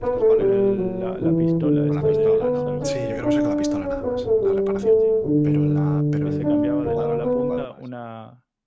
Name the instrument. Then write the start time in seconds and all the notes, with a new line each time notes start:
tuba
0.02 B3
0.19 A3
0.39 G3
0.77 F#3
1.21 E3
1.61 D3
2.01 A3
2.40 B3
2.80 C#4
3.23 D4
3.82 C#4
4.03 B3
4.26 A3
4.41 G3
4.83 A3
5.25 D3
6.43 D4
6.85 A#3
7.23 B3